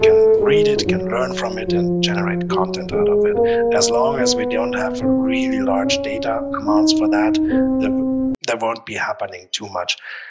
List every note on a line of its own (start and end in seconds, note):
0.00 0.39 A3
0.39 0.81 G#3
0.86 1.67 F#3
1.67 2.48 F3
2.48 2.90 F#3
2.92 3.34 G#3
3.34 4.18 A#3
4.18 5.01 B3
5.02 5.83 C4
5.83 6.65 C#4
6.65 7.48 D#4
7.50 8.33 C4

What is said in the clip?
can read it, can learn from it, and generate content out of it. As long as we don't have really large data amounts for that, there, there won't be happening too much.